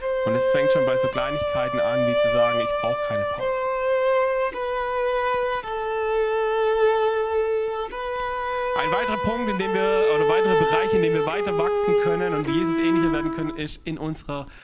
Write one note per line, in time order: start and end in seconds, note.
0.00 1.13 C5
1.13 3.39 D5
3.39 4.52 C5
4.53 5.62 B4
5.62 7.89 A4
7.91 9.59 B4
9.59 11.29 A4
11.31 12.44 G#4
12.45 13.58 E4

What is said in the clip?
Und es fängt schon bei so Kleinigkeiten an, wie zu sagen, ich brauche keine Pause. Ein weiterer Punkt, in dem wir, oder weitere Bereiche, in dem wir weiter wachsen können und Jesus ähnlicher werden können, ist in unserer